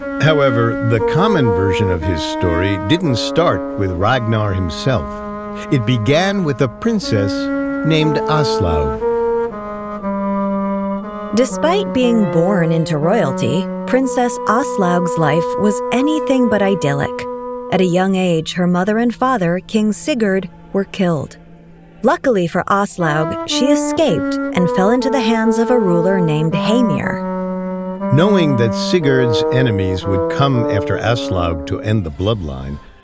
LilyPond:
\new Staff \with { instrumentName = "bassoon" } { \time 4/4 \tempo 4 = 60 cis'4 ais4 dis'4 cis4 | gis2. cis'4 | a4 ais8 gis8 g4 gis8 fis8 | f4 fis4 b2~ |
b2 e2~ | e2. e'8 d'8 | cis'8 b8 a4. g8 fis4 | g4 dis4 e8 d8 cis4 | }